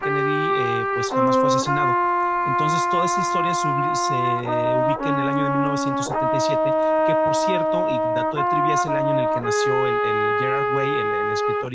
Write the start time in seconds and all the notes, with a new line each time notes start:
0.02 G4
1.11 C4
1.65 F4
4.46 D#4
4.98 C#4
6.13 D#4
8.35 F4
8.86 D#4
9.43 G#4